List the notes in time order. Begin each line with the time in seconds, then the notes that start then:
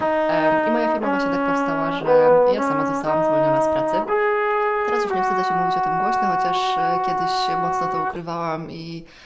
0.00 D#4
1.02 C#4
2.06 B3
2.56 C#4
3.05 D#4
4.08 G#4
5.09 F#4